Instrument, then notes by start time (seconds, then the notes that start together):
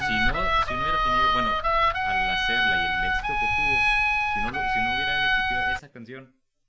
oboe
0.00 F#5
0.33 E5
0.66 D#5
1.62 E5
1.94 F#5
3.22 G#5
4.53 F#5